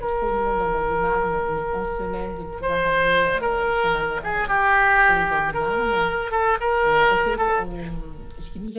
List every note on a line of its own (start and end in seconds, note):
0.00 2.61 A#4
2.61 3.41 C5
3.41 4.20 A#4
4.23 4.47 G#4
4.47 5.53 G4
5.53 6.31 A#4
6.31 6.57 A4
6.60 7.37 A#4
7.37 7.64 A4